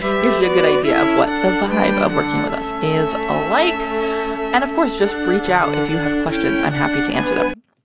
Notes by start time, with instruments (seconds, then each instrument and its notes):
0.00 cello G3, viola G4, saxophone B4, violin E5
0.22 cello A3
0.41 cello B3, viola F#4, violin D5
0.82 cello C#4, viola E4, saxophone A4, violin E5
1.24 cello D4, viola D4, violin F#5
1.67 cello G3, saxophone B4, violin G5
2.08 cello D3, saxophone A4, violin F#5
2.48 cello A3, viola C#4, violin E5
5.01 cello D4, viola D4, violin F#5
5.46 cello D3
5.89 cello D4
6.27 cello C#4, viola E4, violin G5
6.69 cello D4, viola D4, violin F#5
7.12 cello B3, saxophone B4, violin G#5